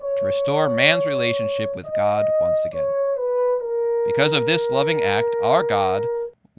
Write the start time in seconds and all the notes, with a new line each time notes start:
0.00 C#5
1.83 D#5
2.72 C#5
3.17 B4
3.60 A#4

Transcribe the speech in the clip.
to restore man's relationship with God once again. Because of this loving act, our God,